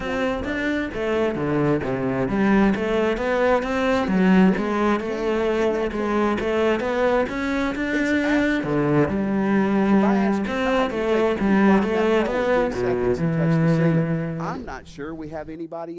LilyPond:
\new Staff \with { instrumentName = "cello" } { \time 4/4 \tempo 4 = 132 c'4 d'4 a4 d4 | c4 g4 a4 b4 | c'4 fis4 gis4 a4~ | a4 gis4 a4 b4 |
cis'4 d'2 d4 | g2. c'4 | a4 g4 a4 b4 | b,4 e2. | }